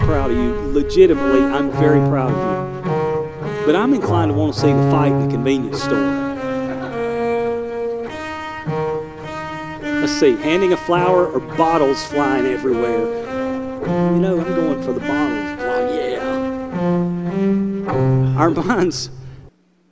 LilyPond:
\new Staff \with { instrumentName = "double bass" } { \time 4/4 \tempo 4 = 104 gis2 cis'4 cis4 | fis4 dis4 gis4 gis,4 | cis2 cis'4 c'4 | ais2 dis'4 dis4 |
dis'4 d'4 dis'4 dis4 | dis'4 d'4 ais4 c'4 | f4 c'4 d'4 b4 | c'4 f4 g4 c4 | }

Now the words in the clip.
proud of you. Legitimately, I'm very proud of you. But I'm inclined to want to see the fight in the convenience store. Let's see, handing a flower or bottles flying everywhere. you know, I'm going for the bottles. Oh, yeah. Our minds,